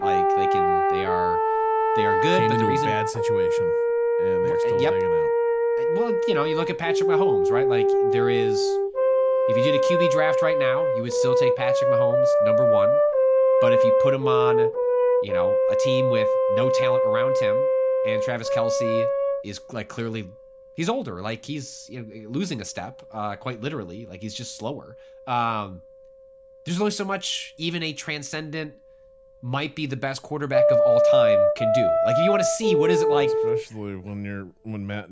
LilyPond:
\new Staff \with { instrumentName = "horn" } { \time 4/4 \tempo 4 = 57 g'4 a'2 ais'4~ | ais'2~ ais'8 g'4.~ | g'8 c''2 b'8 cis''8 d''8~ | d''8 c''4 a'8 b'8 c''4.~ |
c''4. cis''4 c''4.~ | c''1~ | c''1~ | c''4 d''4 e''4 a'4 | }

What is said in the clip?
Like they can they are they are good, came but the into reason a bad situation and they're still yep. digging out. well, you know, you look at Patrick Mahomes, right? Like there is, if you did a QB draft right now, you would still take Patrick Mahomes number one. But if you put him on, you know, a team with no talent around him, and Travis Kelce is like clearly he's older, like he's you know, losing a step, uh, quite literally, like he's just slower. Um, there's only so much even a transcendent might be the best quarterback of all time can do. Like if you want to see what is it like Especially when you're when Matt